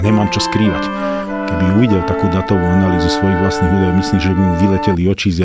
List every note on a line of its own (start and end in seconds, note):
0.00 0.63 F3
0.00 0.31 F4
0.00 1.26 C5
0.00 0.63 A5
0.33 0.63 E4
0.63 1.84 G3
0.63 0.91 D4
0.63 1.25 D5
0.91 1.22 C#4
1.24 1.85 D4
1.24 1.87 B4
1.24 2.46 E5
1.84 2.46 A3
1.84 2.47 C#4
1.84 4.95 A4
2.46 4.35 D3
2.46 4.95 D4
2.46 4.32 F#5
4.35 4.95 D4
4.35 4.95 A5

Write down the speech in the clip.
nemám čo skrývať keby uvidel takú datovú analýzu svojich vlastných údajov, myslím, že by mu vyleteli oči z